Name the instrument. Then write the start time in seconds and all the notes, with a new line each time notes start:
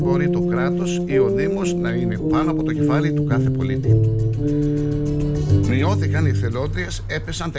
tuba
0.00 F3
1.10 G3
1.61 F3
2.21 D#3
2.74 D3
3.28 C3
3.85 A2
4.37 D3
5.47 G2